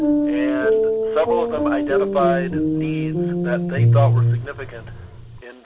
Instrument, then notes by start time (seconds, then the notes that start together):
tuba
0.00 D4
0.61 A3
1.25 A#3
1.56 D4
1.89 G3
2.18 F3
2.51 D#3
3.13 F3
3.76 A#2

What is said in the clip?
and several of them identified needs that they thought were significant in